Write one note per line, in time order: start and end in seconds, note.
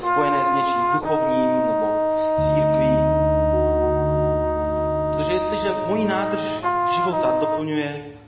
0.00 1.02 F4
1.03 6.62 D#4
6.62 7.11 F4
7.11 7.61 D#4